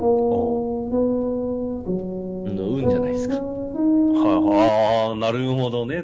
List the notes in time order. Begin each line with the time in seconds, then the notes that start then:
0.00 A#3
0.91 B3
1.86 F#3
2.82 B3
3.28 C#4
3.74 D#4